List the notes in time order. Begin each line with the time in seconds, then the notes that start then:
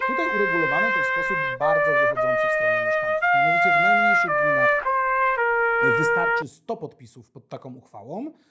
0.00 C5
1.61 D5
2.16 D#5
3.21 F5
4.27 D5
4.85 C5
5.37 A#4